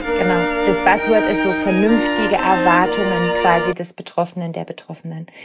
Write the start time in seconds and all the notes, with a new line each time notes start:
0.00 A#3 D4 A#4 F5
0.95 D#4 G5
1.67 G#5
1.86 D4 F4 A#5
2.34 C4 D#4 C5 A5
2.80 A#3 F4 D5 A#5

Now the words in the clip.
Genau. Das Buzzword ist so vernünftige Erwartungen quasi des Betroffenen, der Betroffenen.